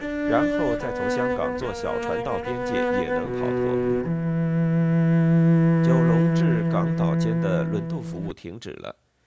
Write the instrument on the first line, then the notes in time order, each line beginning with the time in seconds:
cello
0.00 D4
0.80 B3
1.64 A#3
2.44 B3
3.24 B2
4.03 E3